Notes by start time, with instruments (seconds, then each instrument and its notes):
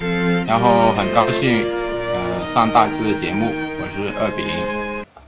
0.00 cello F3, viola C4, violin A4 F5
0.44 cello G3, violin A#4 D#5
0.52 viola G4
0.95 cello A3, viola F4, violin C5
1.42 cello A#3, violin A#4 D5
1.92 cello A#2
2.37 cello D#3, viola D#4, violin D#5
2.85 violin G5
4.07 cello G#3, violin C5 G#5